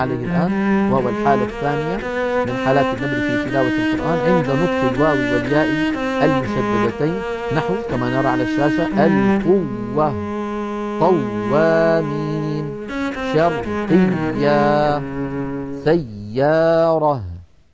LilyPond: \new Staff \with { instrumentName = "cello" } { \time 4/4 \tempo 4 = 121 dis8 f8 g4 gis4 ais4 | b4 c'4 d'4 dis'4 | b4 c'4 d'4 dis'4 | c'4 gis4 ais2 |
dis'2 g4 gis4~ | gis1~ | gis2 cis'8 c'8 ais8 gis8 | fis8 dis8 gis4 cis2 | }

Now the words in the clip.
عليه الآن وهو الحالة الثانية. من حالات النبر في تلاوة القرآن عند نطق الواو والياء المشددتين. نحو كما نرى على الشاشة القوة قوامين شرقية سيارة